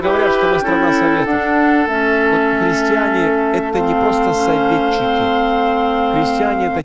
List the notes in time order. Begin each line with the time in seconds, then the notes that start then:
0.00 E4 G4 B4 G5
0.61 C#4 E4 A4
1.25 D4 F#5
1.86 A3 C#4 E5
3.72 C4 C5 F5
4.34 C#4
4.98 C4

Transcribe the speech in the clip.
говорят, что мы страна советов– вот христиане– это не просто советчики. Христиане– это